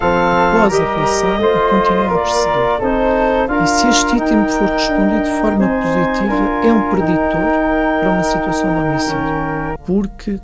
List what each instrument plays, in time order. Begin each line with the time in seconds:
0.00 tuba F3, trombone C4, flute A4, clarinet F5
0.68 tuba G3, trombone G4, flute A#4, clarinet D#5
1.37 tuba A3, trombone F4, flute C5
2.08 tuba A#3, flute A#4, clarinet D5
2.78 tuba C4, trombone D#4, flute A4, clarinet C5
3.47 tuba D4, trombone F4, flute A#4, clarinet F5
4.17 trombone D#4, tuba D#4, clarinet G5
4.87 tuba D4
5.58 tuba C4, flute C5, clarinet G#5
6.27 tuba D4, trombone F4, flute A#4
6.98 trombone D#4, tuba D#4, clarinet G5
9.06 tuba D#3, trombone C#4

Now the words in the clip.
após a relação, a continua a perseguir. E se este item for respondido de forma positiva, é um preditor para uma situação de homicídio. Porque